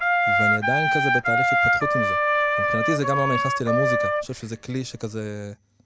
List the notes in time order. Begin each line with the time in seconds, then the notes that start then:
0.00 F5
0.61 G5
1.24 F5
1.80 D5
3.02 C#5
3.66 D5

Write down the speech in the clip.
ואני עדיין כזה בתהליך התפתחות עם זה. מבחינתי זה גם למה נכנסתי למוזיקה. אני חושב שזה כלי שכזה,